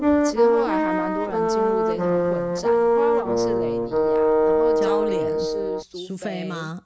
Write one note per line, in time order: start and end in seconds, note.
0.00 0.32 D4
0.35 0.65 A#3
0.65 1.30 D#4
1.31 1.95 A3
1.97 2.62 F3
2.62 3.23 A#3
3.23 3.88 A#2
3.90 5.83 D#3